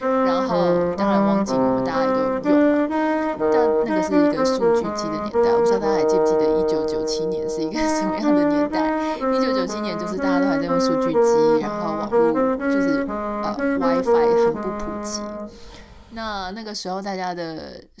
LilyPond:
\new Staff \with { instrumentName = "bassoon" } { \time 4/4 \tempo 4 = 124 c'4 f4 g4 c4 | c'4 d'4 dis'4 dis4 | dis'8 d'8 c'8 ais8 gis4 ais4 | dis1 |
dis'4 d'4 dis'4 c'4 | gis4 cis'4 c'4 ais4 | gis4 ais8 c'8 cis'4 gis4 | cis'8 c'8 ais4 gis2 | }